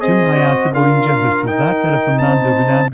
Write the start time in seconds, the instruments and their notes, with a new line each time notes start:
0.00 tuba C4, trombone G#4, horn C5, trumpet D#5
0.36 trombone F#4
0.72 tuba D4, trombone F4, horn A#4, trumpet F5
1.44 tuba D#4, trombone D#4, trumpet G5
2.18 tuba C4, horn C5, trumpet A5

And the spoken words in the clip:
tüm hayatı boyunca hırsızlar tarafından dövülen